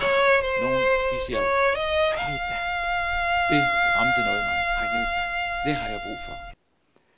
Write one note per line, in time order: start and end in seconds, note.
0.00 0.41 C#5
0.41 1.28 C5
1.32 1.75 C#5
1.75 2.16 D#5
2.16 6.51 F5